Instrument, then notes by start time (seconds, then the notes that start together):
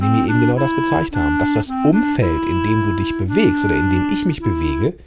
clarinet
0.00 C4
0.27 D4
0.55 E4
1.10 D4
1.65 C4
1.91 D4
2.18 E4
3.26 D4
4.39 E4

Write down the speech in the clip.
die mir eben genau das gezeigt haben, dass das Umfeld, in dem du dich bewegst oder in dem ich mich bewege,